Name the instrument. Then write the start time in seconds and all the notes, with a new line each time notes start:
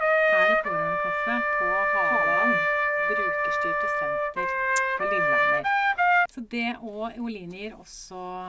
trumpet
0.00 D#5
0.64 D5
4.36 C5
4.99 D5
5.63 G5
5.97 F5